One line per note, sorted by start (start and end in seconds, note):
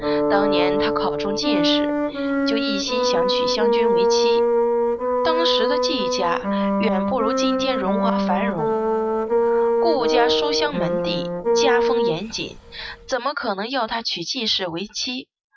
0.00 1.41 D3
1.41 2.12 D4
2.12 2.84 C#4
2.87 3.57 B3
3.57 4.97 A#3
4.97 6.40 B3
6.43 7.14 G3
7.17 7.84 C4
7.84 8.55 G3
8.56 9.27 A3
9.28 9.97 A#3
9.97 10.69 D#3
10.72 11.43 F3
11.43 12.14 A#3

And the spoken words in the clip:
当年他考中进士，就一心想娶湘君为妻。当时的季家远不如今天荣华繁荣。顾家书香门第，家风严谨，怎么可能要他娶季氏为妻？